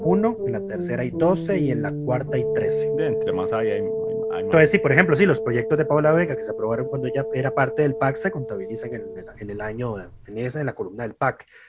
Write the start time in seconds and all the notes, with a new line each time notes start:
0.00 A3
0.38 G3
0.74 F3
1.13 E3
1.49 D3
2.26 A3